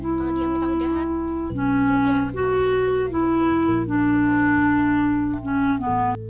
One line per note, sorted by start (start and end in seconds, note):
0.00 1.53 E4
1.53 2.30 C#4
2.33 3.10 F#4
3.10 3.86 E4
3.86 5.40 D4
5.42 5.78 C#4
5.78 6.15 B3